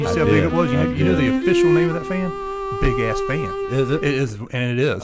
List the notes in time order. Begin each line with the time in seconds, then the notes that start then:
0.00 A#3
0.48 B3
0.99 C4
1.42 F4
1.89 G4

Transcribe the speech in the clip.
You I see how big it was? You know, you know the official name of that fan? Big ass fan. Is it? It is, and it is.